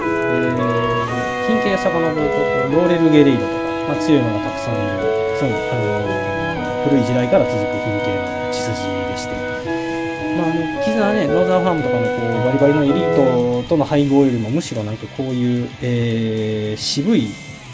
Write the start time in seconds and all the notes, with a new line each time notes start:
0.00 E4 G#4 B4
0.50 C#4 A#4
0.58 C#5
1.07 B3 F#4 B4 D#5
2.15 G#3 B3 E5
2.70 E4 G#5
3.91 D#4
4.42 C#4 C#5
4.69 B3
4.98 A3 F#5
5.49 D#4 B4
5.76 G#3
6.02 F#3 E4 G#5
6.31 E3
6.55 B3 D#4 F#5
9.64 E4 G#5
10.20 D#4
10.73 C#4 C#5
11.01 B3
11.26 A3 F#5
11.77 B3 B4
12.31 B2 D#4
12.61 A4
12.86 E3 B3 G#4 E5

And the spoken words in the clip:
えー、品系遡るとこうローレル・ゲレイロとか、まあ、強い馬がたくさんいるそうい、あのー、古い時代から続く品系の血筋でして、まあ、あのキズナはねノーザンファームとかのこうバリバリのエリートとの配合よりもむしろなんかこういう、えー、渋い